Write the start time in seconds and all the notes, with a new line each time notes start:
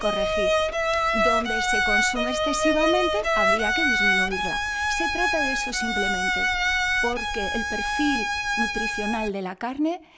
0.00 D#5
0.72 E5
1.44 F#5
2.15 D#5
3.24 E5
3.58 F#5
4.30 G#5
5.72 F#5
7.15 G#5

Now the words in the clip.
corregir. Donde se consume excesivamente, habría que disminuirla. Se trata de eso simplemente, porque el perfil nutricional de la carne